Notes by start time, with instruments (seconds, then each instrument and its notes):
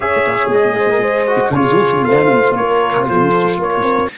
0.00 tuba C#4, trombone G#4, horn C#5, trumpet E5
0.47 tuba G#3, trumpet D#5
0.78 horn C5
0.90 horn A#4
1.02 horn C5
1.27 trombone F#4
1.51 tuba C#3, trombone F4, horn G#4, trumpet C#5
2.04 tuba A3, horn C5, trumpet F5
2.55 tuba A#3, horn A#4, trumpet C#5
3.07 tuba F3, horn A4, trumpet C5
3.59 tuba A#3, horn A#4, trumpet C#5
3.82 tuba C4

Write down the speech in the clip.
Der darf machen, was er will. Wir können so viel lernen von kalvinistischen Christen.